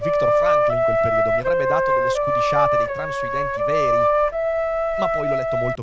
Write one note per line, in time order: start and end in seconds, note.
0.00 0.69 D5
0.69 1.41 E5
1.44 2.14 C5
2.14 2.87 D5
2.87 3.58 C#5
3.58 4.30 D5
4.31 5.75 E5